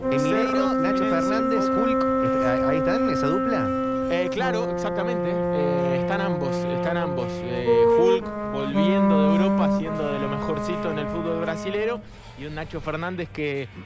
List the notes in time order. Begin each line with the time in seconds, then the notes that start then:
0.00 C4
4.37 F3
7.64 A#3
8.19 G#3
8.72 G3
9.83 G#3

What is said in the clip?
En Cerro, Nacho Fernández, Boca. Hulk, ahí están, esa dupla. Eh, claro, exactamente. Eh, están ambos, están ambos. Eh, Hulk volviendo de Europa, siendo de lo mejorcito en el fútbol brasilero. Y un Nacho Fernández que,